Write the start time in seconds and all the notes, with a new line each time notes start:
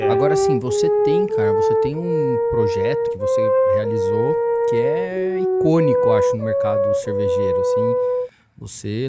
0.00 G4
0.65 G#4
1.28 A4
1.92 A#4
3.19 C5
3.82 A#4
5.11 F#4
5.72 B4
6.39 C#5
7.04 B4